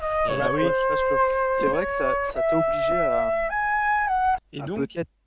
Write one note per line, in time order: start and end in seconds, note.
0.00 0.28 D#5
0.28 0.57 C#5
0.57 1.73 C5
1.73 2.31 C#5
2.34 3.49 E5
3.49 4.07 G#5
4.07 4.36 F#5